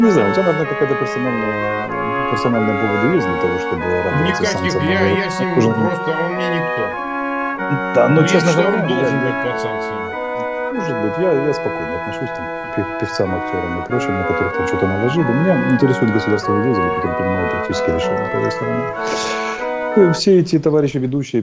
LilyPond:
<<
  \new Staff \with { instrumentName = "trumpet" } { \time 4/4 \tempo 4 = 95 fis''4 dis''2 cis''4 | f''4 fis''4 gis''4 ais''4~ | ais''2 gis''2 | fis''2 gis''4 fis''4~ |
fis''4 gis''2.~ | gis''4 fis''4 f''4 fis''4 | gis''4 fis''4 cis''4 dis''4 | e''2 fis''2 | }
  \new Staff \with { instrumentName = "trumpet" } { \time 4/4 cis''2 c''4 gis'4 | cis''2 b'4 cis''4~ | cis''4 ais'4 dis''4 cis''4 | ais'2 cis''2 |
b'1~ | b'2 cis''2 | b'4 ais'4 cis''4 b'4~ | b'8 a'4 gis'8 cis''4 b'8 a'8 | }
  \new Staff \with { instrumentName = "trombone" } { \time 4/4 a'4 gis'4. fis'8 f'4 | gis'4 cis'4 dis'8 f'8 fis'4~ | fis'2. f'4 | cis'2 e'2 |
dis'4 e'2.~ | e'4 fis'4 gis'4 cis'4~ | cis'2 fis'2 | b4 e'2 dis'4 | }
  \new Staff \with { instrumentName = "bassoon" } { \time 4/4 fis4 gis4 gis,4 cis4 | cis'8 b8 ais4 gis4 fis4~ | fis2 b4 cis'4 | fis2 cis'4 a4 |
b4 e2. | e'4 dis'4 cis'8 b8 ais8 gis8 | fis8 f8 fis8 gis8 ais4 b8 a8 | gis8 fis8 e4 a4 b4 | }
>>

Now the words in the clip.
не знаю, у тебя, наверное, какая-то персональная, персональные поводы есть для того, чтобы радоваться Никаких, я, я с ним просто, он мне никто. Да, но, ну, честно я говоря... он должен я, быть я... под санкциями. Может быть, я, я спокойно отношусь там, к певцам, актерам и прочим, на которых там что-то наложили. Меня интересуют государственные деятели, которые принимают практические решения по этой стороне. Э, все эти товарищи ведущие